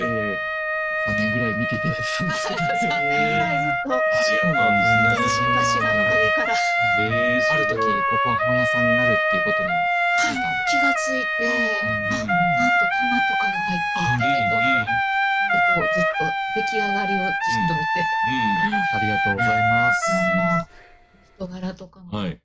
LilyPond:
\new Staff \with { instrumentName = "trumpet" } { \time 4/4 \tempo 4 = 93 dis''1 | f''2 dis''4 f''4 | cis''4 dis''4 f''4 dis''4 | cis''4 dis''2 f''4 |
fis''8 f''8 dis''2 f''4 | g''4 gis''4 f''4 g''4 | f''8 dis''8 g''2 a''4~ | a''4 g''4 f''4 e''4 | }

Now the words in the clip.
えー 3年ぐらい見ていただいてたんですけど、3年ぐらいずっと、そうなんです。ね。電信柱の陰から、ええすごい。ある時、ここは本屋さんになるっていうことに気づいたんです。気がついて、うん。あ、なんんと棚とかが入ってあいて、うんとでこうずっと出来上がりをじっと見て、うん。ありがとうございます。あの、人柄とかもはい。